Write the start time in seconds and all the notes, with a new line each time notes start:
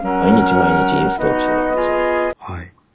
0.00 F#3 C#4 A#4 F#5
1.16 B3 D#4 F#4 D#5
1.74 F4 G#4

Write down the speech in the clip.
毎日毎日インストールしてるわけですよ。はい。